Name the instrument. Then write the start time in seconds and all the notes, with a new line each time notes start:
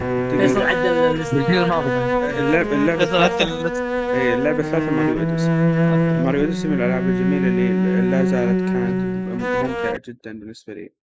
cello
0.00 B2
0.58 B3
1.16 A#3
1.73 B3
2.30 A#3
2.61 G#3
2.90 A#3
3.48 B3
4.60 D#3
5.16 E3
6.37 F#3
9.39 B3
9.65 A#3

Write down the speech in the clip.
فيصل عدل الاست- الجيل الماضي. اللعب اللعبة فيصل عدل الثالثة ال list. اي اللعبة الثالثة Mario Odyssey okay Mario Odyssey من الألعاب الجميلة اللي لا زالت كانت جداً. ممتعة جدا بالنسبة لي